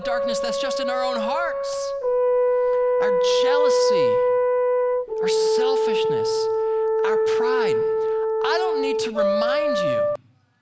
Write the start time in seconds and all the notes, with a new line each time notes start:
0.00 C#5
2.02 B4
5.08 A4
9.15 D5